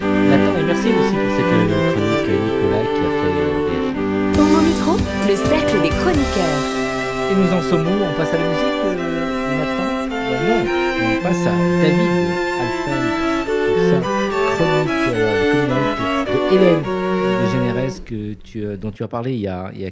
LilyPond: <<
  \new Staff \with { instrumentName = "violin" } { \time 4/4 \tempo 4 = 107 g'4. a'8 b'4 c''8 d''8 | a'2. g'4~ | g'4 d''2 e''4~ | e''2 d''2 |
e''2 f''4 g''4 | a''1~ | a''4 b''8 a''4 gis''8 fis''4 | e''4 d''4 cis''2 | }
  \new Staff \with { instrumentName = "violin" } { \time 4/4 d'4 e'8 fis'8 g'2~ | g'2 fis'4 d'4~ | d'4 g'2.~ | g'1~ |
g'2 a'4 ais'8 c''8~ | c''2. e''4 | a'4 b'8 cis''8 d''8 e''8 a'4 | b'8 cis''8 fis'8 gis'8 ais'2 | }
  \new Staff \with { instrumentName = "viola" } { \time 4/4 b4 c'4 d'4 e'4~ | e'4 d'4. c'8 b4~ | b4. c'8 d'8 b8 c'4~ | c'2 d'2 |
c'2~ c'8 f'4 e'8 | f'2. e'4 | fis'4 g'4 fis'8 e'8 d'4~ | d'8 cis'8 d'8 e'8 fis'2 | }
  \new Staff \with { instrumentName = "cello" } { \time 4/4 g,4 g4. f8 e8 d8 | c4 d2 g,4~ | g,4 g8 a8 b8 g8 c'4 | c2 b2 |
c'2 a4 c'4 | f2 f'8 e'8 d'8 cis'8 | d'8 f8 g8 a8 b8 cis'8 d'4 | gis8 ais8 b4 fis2 | }
>>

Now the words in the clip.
Nathan, et merci aussi pour cette euh, chronique euh, Nicolas qui a fait euh, réagir. Homo Micro, le cercle des chroniqueurs. Et nous en sommes où? On passe à la musique, Nathan? Ouais, non, on passe à David Alphen pour sa chronique, alors le coming out de Hélène Dégénéresse que tu, dont tu as parlé il y a, il y a